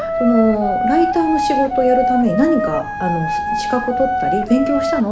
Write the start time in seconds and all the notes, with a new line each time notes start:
0.00 E5
0.58 F#5
1.11 G#5
1.68 F#5
2.24 D#5
2.79 G#5
3.89 F#5
4.47 E5